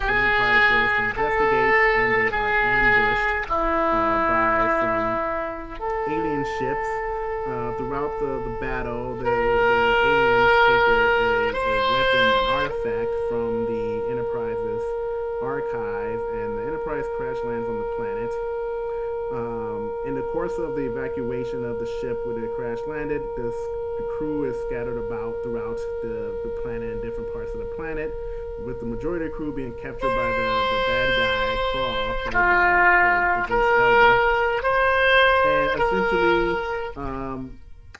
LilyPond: \new Staff \with { instrumentName = "oboe" } { \time 4/4 \tempo 4 = 52 gis'4 a'4 gis'4 e'4~ | e'4 a'2. | ais'2 c''4 ais'4~ | ais'1~ |
ais'1~ | ais'1~ | ais'2 c''2 | f'4 ais'4 c''4 ais'4 | }